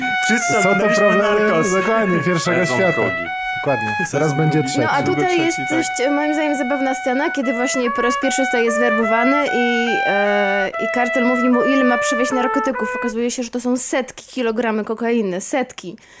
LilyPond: \new Staff \with { instrumentName = "trumpet" } { \time 4/4 \tempo 4 = 146 fis''4 f''4 dis''4 cis''4~ | cis''2 e''2 | fis''4 gis''4 fis''2~ | fis''1~ |
fis''2 e''4 cis''4 | fis''4 d''4 e''4 fis''4 | g''4 fis''4 e''2 | d''2 a'4 b'4 | }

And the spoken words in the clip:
Wszyscy są to problemy, dokładnie, pierwszego świata. Dokładnie. Teraz będzie trzeci. No a tutaj jest trzeci, tak. moim zdaniem zabawna scena, kiedy właśnie po raz pierwszy zostaje zwerbowany i, e, i kartel mówi mu, ile ma przewieźć narkotyków. Okazuje się, że to są setki kilogramy kokainy, setki.